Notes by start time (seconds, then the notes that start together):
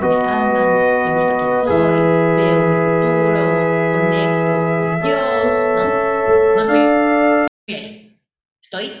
0.00 B3 F#4 B4 D#5
1.66 E3 G#4 E5
5.00 A3 A4 C#5
5.41 B3
5.83 C#4
6.27 A3
6.67 D4 D5 F5